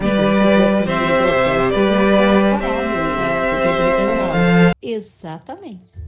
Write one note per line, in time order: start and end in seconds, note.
0.00 0.86 G3
0.00 4.32 G4
0.00 0.86 B4
0.00 0.87 D5
0.86 1.29 C4
0.86 1.71 C5
0.86 1.69 E5
1.31 1.74 C3
1.69 2.58 G3
1.69 2.57 B4
1.69 2.55 D5
2.58 4.31 C4
2.58 4.73 C5
2.58 4.31 E5
4.31 4.73 F3
4.31 4.73 A4
4.31 4.73 F5